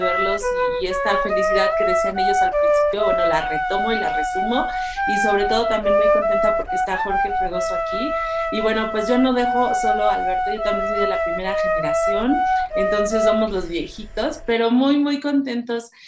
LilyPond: \new Staff \with { instrumentName = "flute" } { \time 4/4 \tempo 4 = 142 e''4 b'4 cis''4 dis''4 | e''4 fis''4 d''4 e''4 | fis''2.~ fis''8. g''16~ | g''8. fis''8 e''8 d''4 e''4 fis''16~ |
fis''16 gis''16 a''16 g''8 fis''8 e''2~ e''16~ | e''2 fis''2~ | fis''4 e''2 dis''4 | e''4 fis''4 dis''4 e''4 | }